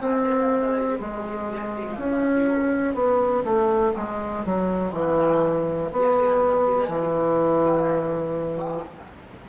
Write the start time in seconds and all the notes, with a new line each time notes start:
0.00 C4
1.00 G#3
1.97 C#4
2.94 B3
3.44 A3
3.96 G#3
4.45 F#3
4.92 E3
5.92 B3
6.88 E3